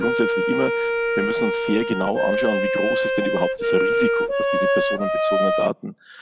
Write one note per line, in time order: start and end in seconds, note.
0.00 2.11 A#4
2.13 3.56 C5
3.58 4.28 A#4
4.28 4.97 C#5
4.97 5.69 D#5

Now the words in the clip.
grundsätzlich immer, wir müssen uns sehr genau anschauen, wie groß ist denn überhaupt das Risiko, dass diese personenbezogenen Daten